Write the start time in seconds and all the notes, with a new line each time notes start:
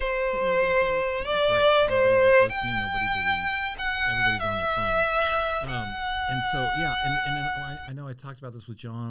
0.00 C5
1.24 D5
1.89 C5
2.49 G5
3.78 F#5
4.39 E5
5.68 F#5